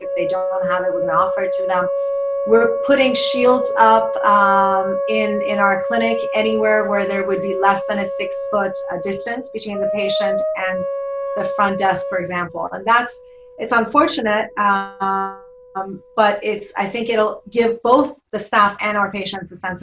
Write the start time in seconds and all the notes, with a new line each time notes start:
0.00 C#5
9.71 D#5
10.59 C#5
12.35 B4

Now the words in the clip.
If they don't have it, we're going to offer it to them. we're putting shields up um, in, in our clinic anywhere where there would be less than a six foot uh, distance between the patient and the front desk, for example. And that's, it's unfortunate, um, but it's, I think it'll give both the staff and our patients a sense